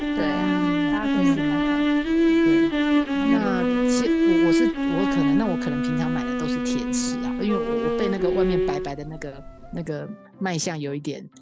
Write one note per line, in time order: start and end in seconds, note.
0.00 1.01 D4
1.01 1.35 C#4
1.36 2.04 D4
2.04 2.71 E4
2.71 3.05 D4
3.06 3.40 C#4
3.40 4.05 B3
4.05 4.73 E4
4.74 5.42 C#4
5.43 7.48 B3
7.48 8.16 A#3
8.18 8.86 F#3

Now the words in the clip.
对啊，大家可以试看看。对，那现我我是我可能那我可能平常买的都是甜食啊，因为我我被那个外面白白的那个那个卖相有一点